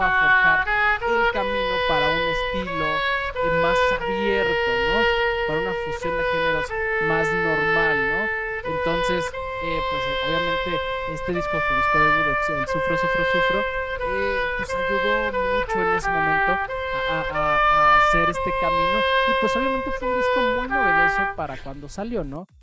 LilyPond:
\new Staff \with { instrumentName = "oboe" } { \time 4/4 \tempo 4 = 90 fis'4 gis'8 ais'8 b'2 | cis''4 b'4 ais'2~ | ais'4 b'4 a'2~ | a'4 b'4 c''2~ |
c''4 d''2 c''4~ | c''4 b'4 c''4 b'8 a'8 | g'4 c''4 d''4. c''8~ | c''2 b'4 g'4 | }